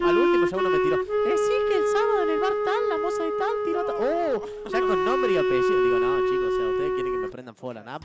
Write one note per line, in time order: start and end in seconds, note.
0.00 0.51 F4
0.54 1.05 F#4
1.05 4.70 G#4
4.70 7.30 F#4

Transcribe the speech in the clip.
Al último ya uno me tiró. Decís que el sábado en el bar tal, la moza de tal, tiró tal. Oh, ya con nombre y apellido. Digo, no, chicos, o sea, ustedes quieren que me prendan fuego la NAP.